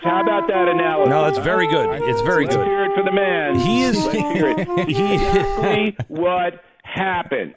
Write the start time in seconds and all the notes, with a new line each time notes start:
0.02 E4
0.51 F4
0.94 G4
1.50 A4
1.96 A#4
2.44 G4
3.43 F4
3.91 D#4
4.14 D4
4.37 D#4
4.63 F4
4.89 G4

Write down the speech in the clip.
that, how about that analysis? No, it's huh? very good. It's very Let's good. hear it for the man. He is- Let's hear it. Exactly what happened.